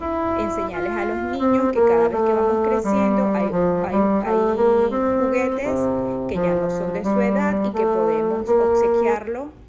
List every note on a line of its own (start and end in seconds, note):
0.00 0.71 E4
0.72 1.38 F4
1.38 1.74 C4
1.75 2.10 A#3
2.11 2.82 A3
2.83 3.51 G3
3.51 3.86 F3
3.90 4.24 G3
4.24 4.56 A3
4.56 4.90 A#3
4.90 5.60 C4
5.63 6.33 C3
6.34 7.02 F3
7.02 7.73 G3
7.73 8.43 A3
8.46 9.16 A#3